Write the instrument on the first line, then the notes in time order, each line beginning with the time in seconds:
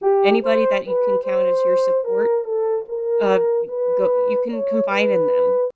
horn
0.01 G4
0.42 C5
0.86 B4
1.23 C5
2.04 A#4
2.44 A4
2.88 A#4
3.68 B4
4.50 C#5
4.90 B4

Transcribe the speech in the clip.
anybody that you can count as your support uh, go you can confide in them.